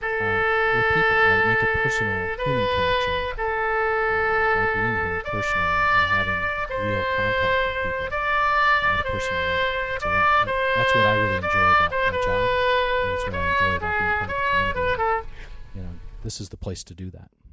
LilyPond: \new Staff \with { instrumentName = "oboe" } { \time 4/4 \tempo 4 = 126 a'1~ | a'4 b'2 a'4~ | a'2. d''4~ | d''2 c''2~ |
c''4 d''2 c''4~ | c''4 d''4 c''2 | d''4 c''8 b'2~ b'8 | cis''4 gis'4 cis''4 b'8 a'8 | }